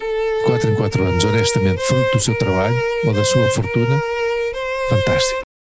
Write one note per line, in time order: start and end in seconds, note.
0.00 0.90 A4
0.90 1.76 A#4
1.76 2.21 C5
2.27 3.13 A#4
3.13 3.58 C5
3.62 4.53 A#4
4.53 5.43 C5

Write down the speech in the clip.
de 4 em 4 anos, honestamente, fruto do seu trabalho ou da sua fortuna, fantástico.